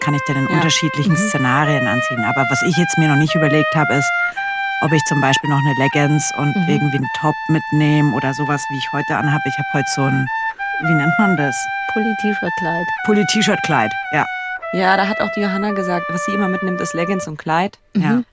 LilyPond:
\new Staff \with { instrumentName = "trumpet" } { \time 4/4 \tempo 4 = 111 c''2 d''4 dis''4 | f''4 g''4 dis''4 f''4 | g''4 a''4 ais''4 g''4~ | g''4 a''2.~ |
a''4 g''2 a''8 g''8 | f''4 g''2 a''4 | fis''4 g''4 fis''4 e''4~ | e''4 d''2. | }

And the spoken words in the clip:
kann ich denn in Ja. unterschiedlichen Szenarien anziehen. Aber was ich jetzt mir noch nicht überlegt habe, ist, ob ich zum Beispiel noch eine Leggings und irgendwie einen Top mitnehme oder sowas, wie ich heute anhabe. Ich habe heute so ein, wie nennt man das? Pulli-T-Shirt-Kleid. Pulli-T-Shirt-Kleid. Ja. Ja, da hat auch die Johanna gesagt, was sie immer mitnimmt, ist Leggings und Kleid. Ja.